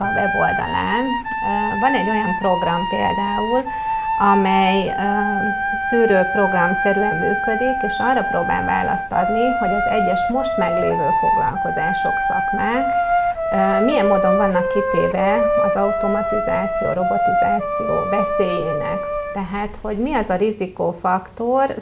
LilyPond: \new Staff \with { instrumentName = "flute" } { \time 4/4 \tempo 4 = 99 g''4 ais''4 a''2 | ais''2 a''2 | g''1~ | g''2. f''4~ |
f''4 e''4 a''4 g''4~ | g''4 f''4 e''4 d''4 | c''4 d''4 e''2 | f''4 d''2. | }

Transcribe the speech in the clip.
a weboldalán van egy olyan program például, amely szűrőprogramszerűen működik, és arra próbál választ adni, hogy az egyes most meglévő foglalkozások, szakmák milyen módon vannak kitéve az automatizáció, robotizáció veszélyének. Tehát, hogy mi az a rizikófaktor